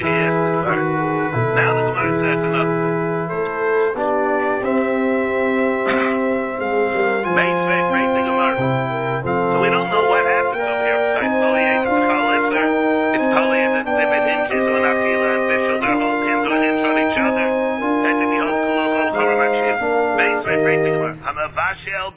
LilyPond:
<<
  \new Staff \with { instrumentName = "trumpet" } { \time 4/4 \tempo 4 = 91 b'1~ | b'4 c''4 d''4 e''4~ | e''2 f''4 gis''4 | g''2 f''2 |
g''4 gis''8 g''8 f''4 g''4 | gis''4 g''4 dis''2 | f''4 g''4 gis''2 | g''4 f''2 dis''4 | }
  \new Staff \with { instrumentName = "horn" } { \time 4/4 gis'4 fis'8 gis'8 a'4 gis'4~ | gis'4 a'4 g'2~ | g'2 gis'8 ais'8 c''4~ | c''4. ais'8 a'4 c''4 |
d''4 c''4. ais'4. | c''4 d''4 c''2 | ais'2 c''4 ais'4~ | ais'4 c''4 ais'8 gis'8 g'4 | }
  \new Staff \with { instrumentName = "trombone" } { \time 4/4 e'4 fis'4 e'8 dis'8 e'4~ | e'2 d'4 c'4~ | c'2. f'4~ | f'4 e'4 c'4 f'4 |
ais'4 dis'4 f'4 dis'4~ | dis'4 d'4 g'2 | f'4 dis'2 f'4 | dis'2 d'4 ais4 | }
  \new Staff \with { instrumentName = "tuba" } { \time 4/4 e4 dis4 b,4 e4~ | e4 a4 b4 c'4~ | c'2 gis8 g8 f4 | c'4 c4 f4 a4 |
ais4 c'4 d'4 dis'4 | c'4 b4 c'2 | d'4 dis'4 c'4 d'4 | dis'4 gis4 ais4 dis4 | }
>>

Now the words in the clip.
he asked this. All right. Now the Gemara says another thing. So we don't know what happens over here. It's Tali that if it hinges on Achila and Bishul, they're hold, hinge, on each other. That's if you hold Kulu Chol Chomer Makshin. Meisvei Freit the Gemara. Hamavashel